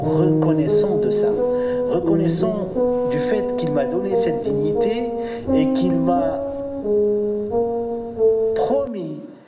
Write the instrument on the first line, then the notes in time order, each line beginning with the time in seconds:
tuba
0.02 D#3
0.65 G#3
1.36 B3
2.02 E3
2.38 F#3
2.75 B3
4.10 A#3
4.44 G#3
4.75 A#3
5.46 C4
6.15 C#4
6.82 G#3
7.50 A#3
8.16 A3